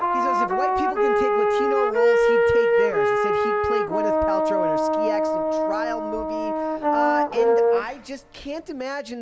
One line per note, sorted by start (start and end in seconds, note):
0.00 0.49 F4
0.49 0.95 F#4
0.95 1.93 G#4
1.94 2.91 A#4
2.92 3.88 G#4
3.88 6.81 D#4
6.81 7.30 D4
7.33 7.82 A#3